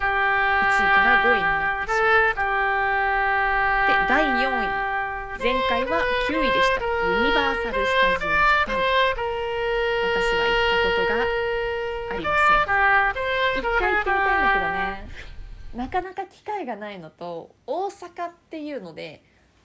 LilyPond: \new Staff \with { instrumentName = "oboe" } { \time 4/4 \tempo 4 = 128 g'1 | a'4 g'2.~ | g'2.~ g'8 c''8~ | c''8 b'4 c''4 ais'4.~ |
ais'8 c''4 d''4 c''4 ais'8~ | ais'1~ | ais'2 d''4 g'4 | c''4 ais'8 gis'8 g'2 | }